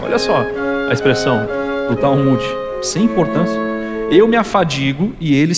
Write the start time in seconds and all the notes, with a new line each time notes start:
0.00 C4 G#4 D#5 G#5
0.51 C#4 C#5 F5
0.99 C4 D#5 F#5
1.46 C#4 C#5 F5
1.95 G#3 C5 D#5
2.71 F#4
2.94 A3 E4 C#5
3.92 A4